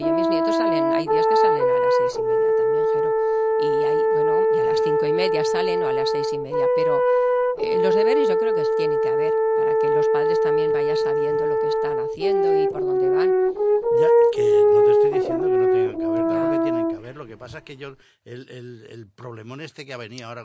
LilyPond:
\new Staff \with { instrumentName = "horn" } { \time 4/4 \tempo 4 = 113 e'2 a'4 b'4 | a'1~ | a'1~ | a'16 b'2 a'4.~ a'16~ |
a'1~ | a'2. g'4 | fis'4. gis'8 ais'4 gis'4~ | gis'8 fis'16 e'16 fis'4 e'2 | }